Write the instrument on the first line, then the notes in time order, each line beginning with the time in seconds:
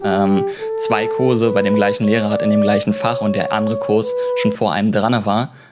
horn
0.00 G4
0.58 A4
1.42 B4
2.00 C#5
2.28 D5
2.87 C#5
4.01 B4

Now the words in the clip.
ähm, zwei Kurse bei dem gleichen Lehrer hat in dem gleichen Fach und der andere Kurs schon vor einem dran war,